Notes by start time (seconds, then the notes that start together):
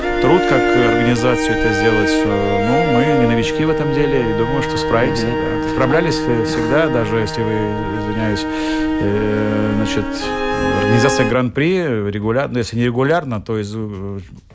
0.00 D4 F4 A#4 F5
1.14 D#4 G5
2.26 A#3 F5
2.83 D4
3.41 D#3 D#4 G5
7.95 D#4
9.10 C#4
10.18 C4 G#4 G#5